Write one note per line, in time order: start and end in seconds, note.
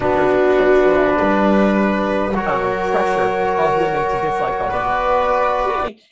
0.00 1.18 B3
0.00 2.33 D4
0.00 1.17 F#4
0.00 2.34 B4
1.18 2.34 G3
1.18 2.35 B4
2.34 4.69 F#3
2.34 5.87 F#4
2.34 4.70 A#4
2.34 4.71 C#5
4.70 5.88 B3
4.70 5.87 B4
4.70 5.88 D5